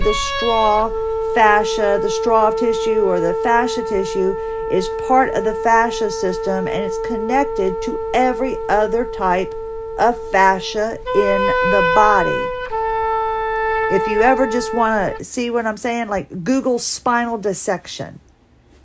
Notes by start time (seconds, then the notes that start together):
0.00 C#5
0.83 A4
11.05 B4
12.70 A4